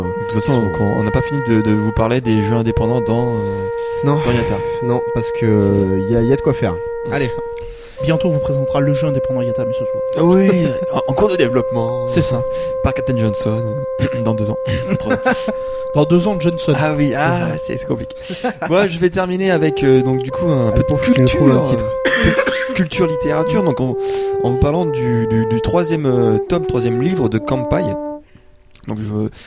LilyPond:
\new Staff \with { instrumentName = "horn" } { \time 4/4 \tempo 4 = 68 ais'2~ ais'8 a'8 ais'4~ | ais'1~ | ais'4 c''2.~ | c''1~ |
c''1~ | c''2 g'4 c''4~ | c''2 b'4 g'4 | a'4. g'8 fis'4 d'4 | }